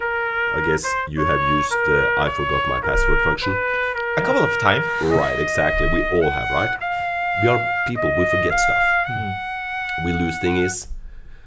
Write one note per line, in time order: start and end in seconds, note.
0.00 0.82 A#4
0.83 1.11 C5
1.16 1.70 C#5
1.70 2.25 A#4
2.25 2.82 C#5
2.82 3.39 A#4
3.41 3.94 B4
3.94 5.07 A#4
5.10 6.21 D#5
6.21 6.77 F#5
6.80 7.93 F5
7.95 8.49 D#5
8.49 9.05 F5
9.05 10.75 F#5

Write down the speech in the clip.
I guess you have used the I forgot my password function. A couple of time. Right, exactly. We all have, right? We are people, we forget stuff. Hmm. We lose things